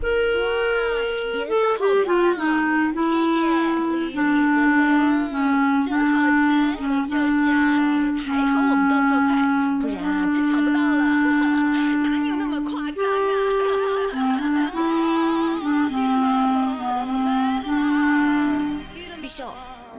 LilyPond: \new Staff \with { instrumentName = "clarinet" } { \time 4/4 \tempo 4 = 102 ais'2~ ais'8 a'8 g'8 f'8 | dis'4 e'2 d'4~ | d'4 cis'4 d'4. cis'8 | d'2 cis'2~ |
cis'4 d'2.~ | d'2 g'2 | c'8 d'8 e'4. d'8 c'4~ | c'8 b8 c'4 d'2 | }